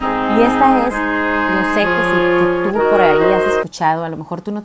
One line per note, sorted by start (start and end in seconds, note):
0.00 0.89 G#2
0.00 0.89 C4
0.00 0.90 D#4
0.00 0.89 G#4
0.89 1.80 G#3
0.89 1.82 D#4
0.89 2.73 G#4
0.89 1.80 C5
1.81 2.72 F3
1.81 2.73 F4
1.81 2.72 C#5
2.74 3.63 D#3
2.74 3.63 F#4
2.74 3.19 A#4
2.74 3.63 D#5
3.19 3.63 C5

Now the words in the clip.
Y esta es, yo sé que, si, que tú por ahí has escuchado, a lo mejor tú no